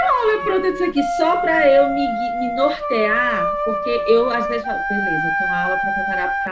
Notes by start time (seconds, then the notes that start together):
0.01 C#5
0.95 F5
2.79 D5
4.63 G5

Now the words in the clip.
uma aula pronta disso aqui só para eu me, me nortear? Porque eu, às vezes, falo, beleza, eu tenho uma aula para preparar para